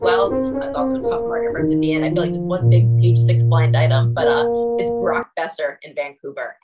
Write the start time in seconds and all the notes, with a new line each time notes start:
0.01 A#3
0.30 C4
0.53 C#4
0.76 C4
1.03 A#3
1.58 D#3
2.10 F3
2.60 A#2
4.19 A#3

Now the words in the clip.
well. Uh, it's also a tough market for him to be in. I feel like this one big page six blind item, but uh, it's Brock Boeser in Vancouver.